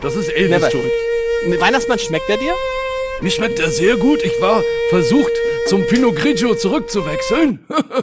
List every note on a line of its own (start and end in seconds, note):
0.01 2.14 A#4
2.14 3.21 C5
3.22 6.95 A#4
6.95 7.49 C5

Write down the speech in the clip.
Das ist Elvis Never. schuld. Weihnachtsmann schmeckt er dir? Mir schmeckt er sehr gut. Ich war versucht, zum Pinot Grigio zurückzuwechseln,